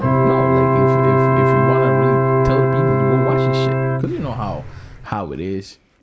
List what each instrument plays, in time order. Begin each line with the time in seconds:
0.00 tuba C3, trombone E4, horn G4, trumpet C5